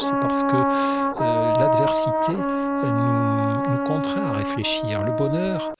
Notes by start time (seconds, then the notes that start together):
0.00 C#4
1.17 D#4
2.33 C#4
4.61 D#4